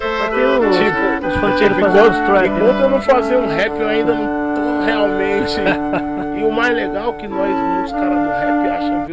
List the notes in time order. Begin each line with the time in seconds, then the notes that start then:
0.00 A3 A4 C5 E5
0.31 G4 B4
0.59 D4 F#4 A4 F#5
0.91 C#4 E4
1.20 B3 D4 B4 G5
1.82 A3 F#4 F#5
2.42 G3 B4 E5
3.04 A3 C#4 A4
3.64 D3 D4 F#5
7.27 C#4 E4 A5
7.86 D4 F5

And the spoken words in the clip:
Mas tem uns, Tipo, uns funkeiros tipo, fazendo enquanto- uns trap, né? Enquanto eu não fazer um rap, eu ainda não tô realmente. e o mais legal é que nós, muitos caras do rap, acham ver